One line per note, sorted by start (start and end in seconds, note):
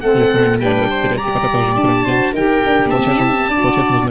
0.00 0.59 A3
0.00 0.59 C4
0.00 0.59 A4
0.00 0.58 F#5
0.59 1.75 G3
0.59 1.17 D4
0.59 0.88 B4
0.59 1.16 G5
0.90 1.17 C5
1.16 2.05 G4
1.16 2.04 D5
1.16 1.74 A#5
1.75 2.33 D4
1.75 2.34 A5
2.04 2.34 F#4
2.04 2.32 C5
2.32 2.62 D#4
2.32 3.51 G4
2.32 2.90 A#4
2.32 2.89 G5
2.65 2.94 D4
2.89 3.48 C4
2.89 3.48 E5
2.89 4.05 A5
3.48 4.06 D4
3.48 4.08 D5
3.54 4.08 F#4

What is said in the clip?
Если мы меняем этот стереотип, от этого уже никуда не денешься. Это, получается, получается, нужно